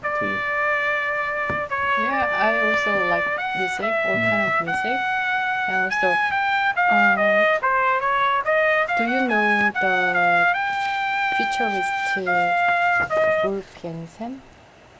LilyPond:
\new Staff \with { instrumentName = "trumpet" } { \time 4/4 \tempo 4 = 142 d''1 | cis''4 d''2. | fis''4 e''2 fis''4~ | fis''2 gis''4 g''4 |
f''4 dis''4 c''4 cis''4 | dis''4 f''8 fis''8 gis''4 fis''4 | f''4 g''2.~ | g''4 f''2 dis''4 | }